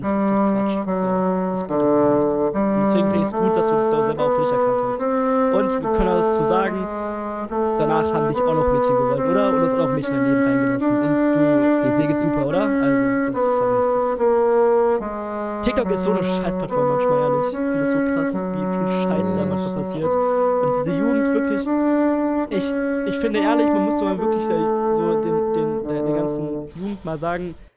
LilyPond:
\new Staff \with { instrumentName = "bassoon" } { \time 4/4 \tempo 4 = 72 g4 fis4 d4 g4 | a4 b4 c'4 a4 | gis4 a4 b4 c'4 | cis'4 d'2 cis'4 |
b4 ais4 gis4 fis4 | b4 cis'4 fis2 | b4 cis'4 d'4 cis'4 | d'4 a2 d4 | }